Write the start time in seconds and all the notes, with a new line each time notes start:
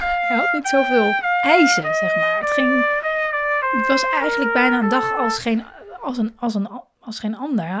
0.00 F5
0.64 G5
1.22 F5
1.83 D#5
2.42 D5
3.02 D#5
3.32 D5
3.62 C5
4.21 A#4
4.82 A4